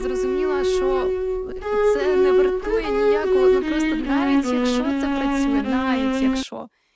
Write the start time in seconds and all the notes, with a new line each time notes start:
0.00 F#4
1.61 G#4
2.00 F#4
2.62 G#4
2.70 A4
2.83 G#4
3.23 F#4
3.61 D#4
4.05 C#4
4.43 B3
4.83 C#4
5.63 C4